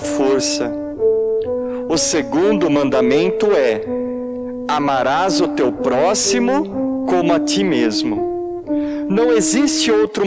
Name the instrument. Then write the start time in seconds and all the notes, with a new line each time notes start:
tuba
0.00 D4
0.97 A3
1.44 B3
1.92 C#4
2.41 D4
2.90 A3
3.85 B3
4.80 C#4
5.26 D4
5.77 B3
6.24 G3
6.72 C4
7.20 D4
7.66 D#4
8.16 F4
8.67 D4
9.10 D#4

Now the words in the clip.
força. O segundo mandamento é: amarás o teu próximo como a ti mesmo. Não existe outro